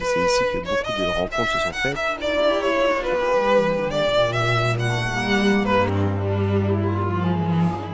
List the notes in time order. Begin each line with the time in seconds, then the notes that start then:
0.00 B4
0.65 C#5
0.84 D#5
1.31 E5
1.72 F#5
1.95 E5
2.20 D5
2.61 C#5
3.03 B4
3.90 D5
4.33 E5
4.79 F#5
5.65 B4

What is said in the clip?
que c'est ici que beaucoup de rencontres se sont faites.